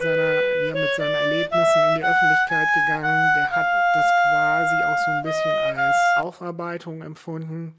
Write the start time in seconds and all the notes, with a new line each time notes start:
0.00 B4
0.74 C#5
0.99 D5
1.50 E5
2.01 F#5
2.48 G#5
3.02 F#5
3.50 F5
5.23 D#5
5.76 F5